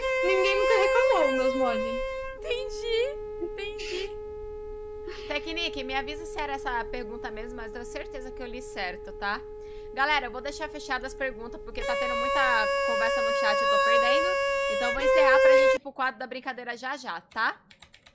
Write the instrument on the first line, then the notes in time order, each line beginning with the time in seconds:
violin
0.00 C5
2.36 G#4
11.81 C#5
15.00 C5